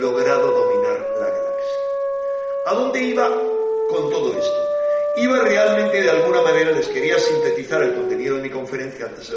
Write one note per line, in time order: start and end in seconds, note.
0.00 0.98 B4
0.98 2.98 C#5
3.00 4.33 A4
4.33 5.33 D5
5.34 6.00 C#5
6.00 6.67 B4
6.67 6.84 A#4
6.85 6.96 G#4
6.96 7.63 A#4
7.68 8.35 F#4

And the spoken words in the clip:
logrado dominar la galaxia. ¿A dónde iba con todo esto? Iba realmente, de alguna manera, les quería sintetizar el contenido de mi conferencia antes de